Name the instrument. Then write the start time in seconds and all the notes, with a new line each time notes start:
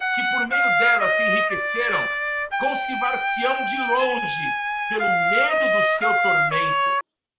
trumpet
0.00 F#5
0.50 F5
0.99 D#5
1.49 D5
2.50 G5
3.99 G#5
4.99 F5
5.49 D#5
6.00 F5
6.50 C#5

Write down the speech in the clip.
que por meio delas se enriqueceram, conservar-se-ão de longe pelo medo do seu tormento,